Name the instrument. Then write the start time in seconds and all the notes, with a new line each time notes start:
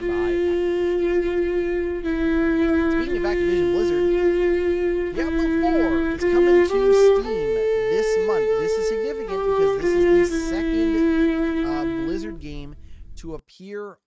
viola
0.00 F4
2.04 E4
3.07 F4
5.15 E4
6.19 F4
6.69 G4
7.24 A4
9.28 G4
9.80 F4
10.30 E4